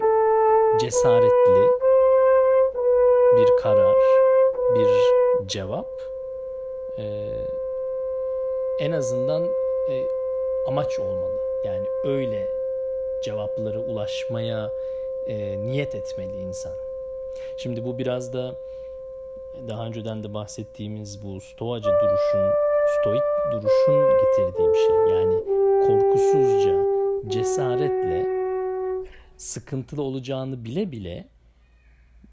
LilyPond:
\new Staff \with { instrumentName = "horn" } { \time 4/4 \tempo 4 = 66 a'4 b'4 c''4 b'4 | c''4 b'4 c''2~ | c''1~ | c''1~ |
c''1~ | c''1 | d''2 c''4 a'4 | g'2 fis'2 | }